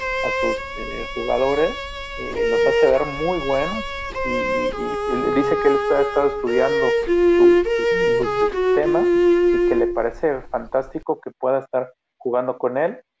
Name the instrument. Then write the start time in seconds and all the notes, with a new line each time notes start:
viola
0.00 C5
0.57 C#5
2.35 A#4
2.94 C#5
4.14 C5
4.71 G#4
6.47 A#4
7.07 F4
7.65 A#4
8.22 G#4
8.52 F#4
8.82 F4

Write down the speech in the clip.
a sus eh, jugadores, eh, los hace ver muy buenos y, y- y él dice que él está, ha estado estudiando su, su- su sistema y que le parece fantástico que pueda estar jugando con él